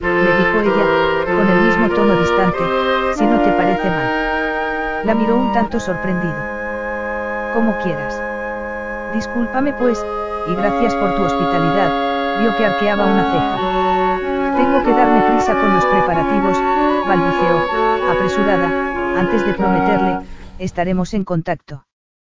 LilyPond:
<<
  \new Staff \with { instrumentName = "flute" } { \time 4/4 \tempo 4 = 95 c''2. d''4 | dis''4 f''4 g''2 | ais''4 gis''2.~ | gis''2.~ gis''8. dis''16~ |
dis''8. f''2.~ f''16~ | f''8 fis''4 a''4 gis''4 fis''8~ | fis''8 gis''4. a''8. b''16 gis''4 | a''8 gis''2~ gis''8 fis''4 | }
  \new Staff \with { instrumentName = "oboe" } { \time 4/4 a'4 ais'4 a'4 ais'4 | c''4 ais'2.~ | ais'4 c''2.~ | c''1~ |
c''8. cis''2.~ cis''16~ | cis''2. b'8 a'8~ | a'8 d''4 cis''2~ cis''8~ | cis''2~ cis''8 b'8 ais'4 | }
  \new Staff \with { instrumentName = "clarinet" } { \time 4/4 f'4 g'4 f'2 | g'4 f'4 dis'2~ | dis'1~ | dis'2.~ dis'8 gis'8~ |
gis'1~ | gis'8 cis'4 fis'4. f'8 fis'8~ | fis'4. f'8 fis'4 f'4 | fis'2 f'4 cis'4 | }
  \new Staff \with { instrumentName = "bassoon" } { \time 4/4 f4 e4 f4 ais4 | c'4 d'4 dis'2 | g4 gis2.~ | gis1~ |
gis8. cis'2.~ cis'16~ | cis'8 a8 gis8 fis4 cis'4 d'8~ | d'8 cis'8 b8 cis'4 d'8 cis'8 b8 | a8 b8 cis'4 cis4 fis4 | }
>>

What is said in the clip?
le dijo ella, con el mismo tono distante, si no te parece mal. La miró un tanto sorprendido. Como quieras. Discúlpame pues, y gracias por tu hospitalidad, vio que arqueaba una ceja. Tengo que darme prisa con los preparativos, balbuceó, apresurada, antes de prometerle, estaremos en contacto.